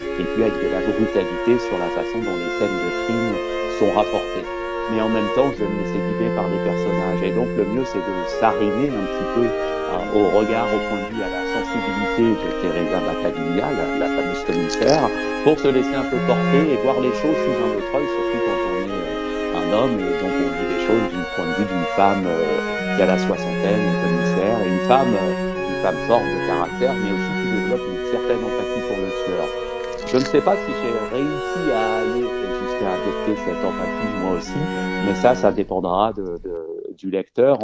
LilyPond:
<<
  \new Staff \with { instrumentName = "violin" } { \time 4/4 \tempo 4 = 54 cis''2 f''4 dis''4 | cis''4 c''2 cis''4 | dis''4 f''4 fis''8 f''8 dis''4 | f''4 gis''4 f''4 dis''4 |
cis''4 dis''4 f''4 fis''8 f''8 | fis''4 gis''4 ais''4 gis''4 | fis''4 dis''2 e''4 | fis''4 dis''4 e''4 fis''4 | }
  \new Staff \with { instrumentName = "violin" } { \time 4/4 gis'4 ais'4 c''2 | ais'4 a'2 ais'8 gis'8 | g'4 c''4 ais'4. gis'8~ | gis'2~ gis'8 cis''8 c''4 |
ais'4 gis'2 cis''4 | dis''4 cis''2~ cis''8 b'8 | ais'4 b'2. | cis''4 b'2 ais'4 | }
  \new Staff \with { instrumentName = "viola" } { \time 4/4 f'1~ | f'1 | dis'2 cis'4 dis'4 | cis'4 dis'4 cis'8 gis'4 fis'8 |
f'4 dis'4 cis'8 f'8 ais'4~ | ais'4 gis'4 fis'4. f'8 | fis'2. gis'4 | fis'2 b4 cis'4 | }
  \new Staff \with { instrumentName = "cello" } { \time 4/4 cis'4 ais4 a2 | ais4 f2 ais4 | c'8 ais8 gis4 ais4 c'4 | cis'4 c'4 cis'8 f8 gis4 |
ais4 c'4 cis'8 c'8 ais4 | gis8 fis8 f4 fis4 cis4 | fis4 b4 ais4 gis4 | ais4 b8 a8 gis4 fis4 | }
>>